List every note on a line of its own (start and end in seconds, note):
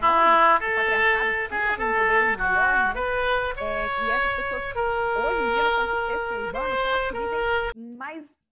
0.01 0.60 E4
0.60 1.49 A4
1.50 1.78 G#4
1.78 2.37 A4
2.38 2.94 F#4
2.94 3.54 B4
3.56 4.75 C#5
4.75 6.53 A#4
6.53 7.13 C5
7.13 7.72 A#4